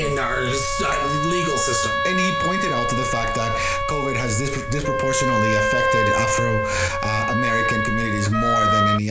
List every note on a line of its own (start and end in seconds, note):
0.00 4.81 C#5
4.83 6.89 C5
6.89 8.27 C#5
8.31 8.98 D#5